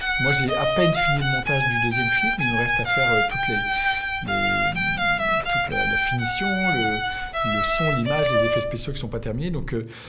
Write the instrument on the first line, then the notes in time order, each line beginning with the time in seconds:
violin
0.00 F#5
0.47 D#5
0.94 F5
1.21 F#5
1.45 G#5
1.90 G5
2.38 G#5
2.85 F5
3.30 G5
4.27 F5
4.75 G5
4.97 F5
5.18 E5
5.45 F5
5.71 G5
6.18 F#5
7.32 E5
8.05 D5